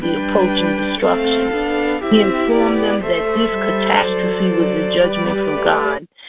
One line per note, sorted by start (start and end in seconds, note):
0.00 0.96 G3
0.00 1.01 D4
0.00 1.00 B4
0.00 1.00 G5
0.96 1.46 A3
0.96 2.00 A4
1.02 1.52 C4
1.02 2.01 F5
1.51 2.01 B3
1.51 2.02 D4
2.00 2.50 C4
2.00 3.02 E4
2.00 3.00 G4
2.00 2.51 E5
2.50 3.00 B3
2.50 3.02 D5
3.00 3.51 A3
3.00 4.99 A4
3.00 5.00 C5
3.00 3.99 E5
3.51 4.00 G3
3.99 4.99 F#3
3.99 5.98 D5
4.99 5.48 G3
4.99 5.98 G4
4.99 5.98 B4
5.48 5.98 A3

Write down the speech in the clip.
the approaching destruction. He informed them that this catastrophe was a judgment from God.